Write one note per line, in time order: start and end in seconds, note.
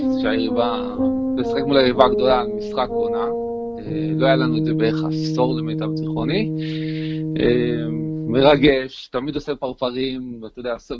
0.00 0.47 C4
0.47 0.95 B3
0.97 1.42 C4
1.42 1.90 A#3
1.94 2.88 G#3
2.88 3.85 A#3
3.87 8.70 D#3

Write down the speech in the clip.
שהיריבה, לשחק מול היריבה הגדולה על משחק עונה. לא היה לנו את זה בערך עשור למיטב זיכרוני. מרגש, תמיד עושה פרפרים, ואתה יודע,